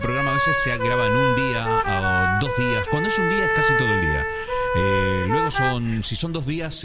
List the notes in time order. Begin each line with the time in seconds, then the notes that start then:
0.00 C#5
0.79 B4
1.65 A4
1.84 G4
2.01 F#4
2.45 B4
2.86 A4
4.47 B4
5.28 A4
5.54 G4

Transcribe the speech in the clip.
programa a veces se graba en un día o dos días. Cuando es un día es casi todo el día. Eh, luego son, si son dos días